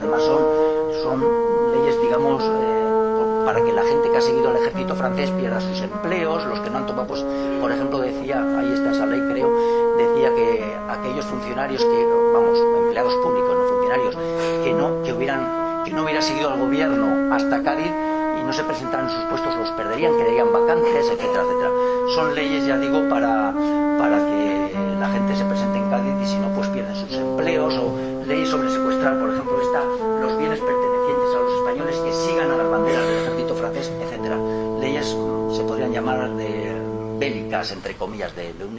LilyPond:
\new Staff \with { instrumentName = "bassoon" } { \time 4/4 \tempo 4 = 51 dis4 ais4 a4 ais4 | fis4 gis4 cis4 cis'4 | ais4 gis4 ais4 b4 | e4 e'8 dis'8 cis'4 dis'4 |
e'4 ais4 b4 cis'4 | d'4 g2 c4 | c'4 b8 a8 b4 e4~ | e4 a,2. | }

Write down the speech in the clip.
demás son son leyes, digamos, eh, para que la gente que ha seguido el ejército francés pierda sus empleos, los que no han tomado, pues, por ejemplo, decía, ahí está esa ley, creo, decía que aquellos funcionarios que, vamos, empleados públicos, no funcionarios, que no, que hubieran, que no hubiera seguido al gobierno hasta Cádiz y no se presentaran en sus puestos, los perderían, quedarían vacantes, etcétera, etcétera. Son leyes, ya digo, para para que la gente se presente en Cádiz y si no, pues pierden sus empleos o ley sobre secuestrar, por ejemplo, esta, los bienes pertenecientes a los españoles que sigan a las banderas del ejército francés, etcétera. Leyes mm, se podrían llamar de bélicas, entre comillas, de, un